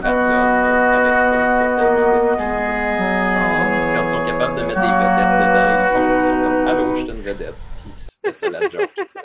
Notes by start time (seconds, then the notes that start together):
0.00 B3 F#4 D#5
1.78 A#3
2.37 G#3 G#4
2.97 F#3
3.56 E3 C#5
4.73 F#3 A#3 F#4
5.28 B4
5.91 B2 D#4